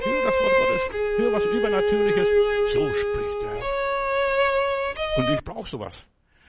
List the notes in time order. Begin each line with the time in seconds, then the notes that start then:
0.00 C5
0.91 G#4
3.60 C#5
4.95 D#5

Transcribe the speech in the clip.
Hör das Wort Gottes. Hör was Übernatürliches. So spricht der Herr. Und ich brauche sowas.